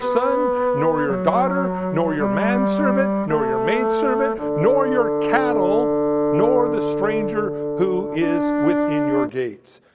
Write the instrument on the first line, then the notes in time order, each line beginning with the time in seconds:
bassoon
0.00 B3
1.08 F#3
2.18 G3
3.27 A3
4.36 D3
8.19 D4